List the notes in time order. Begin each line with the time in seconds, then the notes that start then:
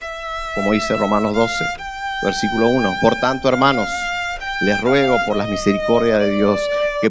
0.01 E5
1.33 F5
1.78 G5
3.50 F5
4.40 G5
4.85 F5
5.29 D#5
6.19 D5